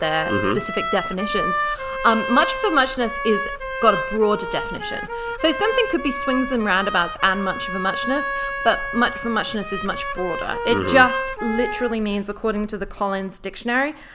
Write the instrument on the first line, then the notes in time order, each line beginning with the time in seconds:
oboe
0.00 C5
0.55 E5
1.18 D5
1.77 C5
2.98 C#5
3.59 C5
4.19 A#4
4.79 G#4
5.08 A#4
5.38 C5
5.96 C#5
6.59 D#5
7.18 C#5
9.58 D#5
9.90 C#5
10.15 C5
10.51 A#4
10.81 C5
11.37 G#4